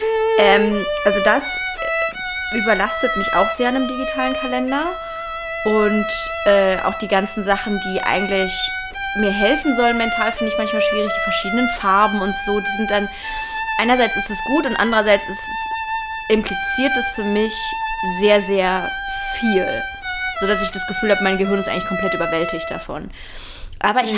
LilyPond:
\new Staff \with { instrumentName = "violin" } { \time 4/4 \tempo 4 = 84 a'4 d''4 fis''8 e''8 fis''4 | e''4 dis''4. e''4.~ | e''2~ e''8 fis''4.~ | fis''8 g''4 f''4 d''4 e''8 |
f''8 g''2 a''4 g''8 | a''8 ais''16 b''16 a''2 g''4 | a''2 g''2 | fis''8 e''8 fis''4 e''2 | }